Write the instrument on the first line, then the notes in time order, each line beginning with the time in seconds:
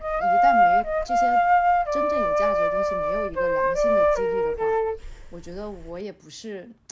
flute
0.00 D#5
0.20 F5
0.83 D#5
1.07 F5
1.85 D5
3.35 C5
3.74 D5
4.15 A#4
4.57 A4